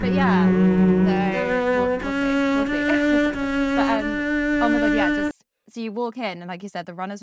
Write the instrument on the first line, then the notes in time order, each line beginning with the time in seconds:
cello
0.01 F#3
1.32 B3
2.02 C#4
2.67 D4
3.34 C#4
4.00 D4